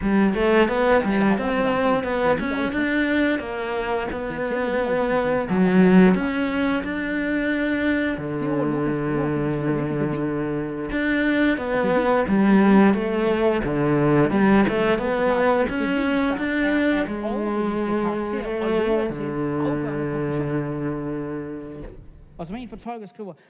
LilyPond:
\new Staff \with { instrumentName = "cello" } { \time 4/4 \tempo 4 = 88 g8 a8 b8 g8 c'4 b8 cis'8 | d'4 ais4 b2 | fis4 cis'4 d'2 | d1 |
d'4 b4 g4 a4 | d4 g8 a8 b4 cis'4 | d'4 gis2 a4 | d1 | }